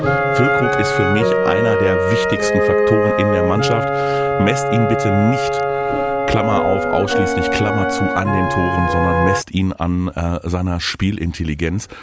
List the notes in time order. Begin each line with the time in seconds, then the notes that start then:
0.00 C#3 G#4 C#5 F5
0.62 F#5
1.17 F#3 A#4 D#5
2.35 G#3 G#4 C5
3.53 C#3 C#5 F5
5.91 C#4
6.50 B3
7.06 A#3 C#4 F#5
8.24 C#3 F4 G#5
8.84 B4